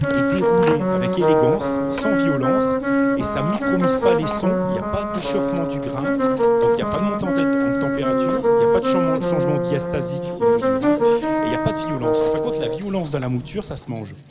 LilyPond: \new Staff \with { instrumentName = "bassoon" } { \time 4/4 \tempo 4 = 150 cis'4 ais4 fis4 dis4 | cis4 cis'4 c'4 cis'4 | gis4 cis'8 c'8 ais8 gis8 fis4 | gis4 cis2 cis'8 c'8 |
ais4 gis4 cis'2 | c'4 ais4 c'4 f4~ | f2 ais8 c'8 d'8 ais8 | dis'2 dis2 | }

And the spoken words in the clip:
est déroulé avec élégance, sans violence et ça micromise pas les sons, il n'y a pas d'échauffement du grain, donc il n'y a pas de montant en température, il n'y a pas de changement, changement diastasique au niveau du grain et il n'y a pas de violence. En fin de compte, la violence dans la mouture, ça se mange.